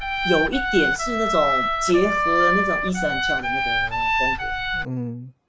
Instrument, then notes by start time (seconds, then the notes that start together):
oboe
0.00 G5
0.52 F#5
0.98 E5
1.93 D5
2.94 F#5
3.42 G5
3.90 A5
4.38 F#5